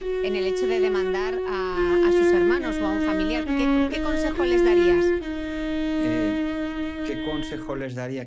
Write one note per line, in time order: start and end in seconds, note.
0.01 1.74 F#4
1.74 2.60 F4
2.60 3.46 D#4
3.46 3.90 C#4
3.91 4.34 D#4
4.36 5.21 F4
5.21 7.81 D#4